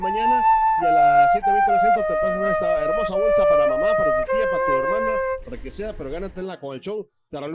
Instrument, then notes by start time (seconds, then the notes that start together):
flute
0.00 A5
0.81 F5
1.42 G5
1.68 F5
1.96 D#5
3.11 D5
3.68 D#5
4.27 C5